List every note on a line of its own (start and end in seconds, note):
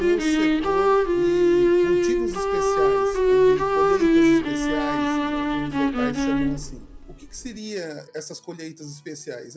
0.00 0.18 F4
0.18 0.60 D#4
0.64 1.05 G4
1.05 2.32 F4
2.34 3.14 G4
3.14 3.57 F#4
3.58 3.99 G4
3.99 4.42 E4
4.44 5.71 D4
5.71 5.92 C#4
5.93 6.14 B3
6.14 6.56 C#4